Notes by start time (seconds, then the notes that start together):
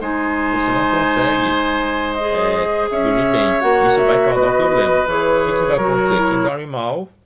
0.00 G#3 D#4 C5 G#5
2.14 G#4 D#5
2.90 C#4 C#5 E5
3.60 A#3 F#4 F#5
3.97 E5
4.32 B3 B4 D#5
5.06 E3 G#4 C#5
5.77 F#3 F#4 A#4
6.14 E4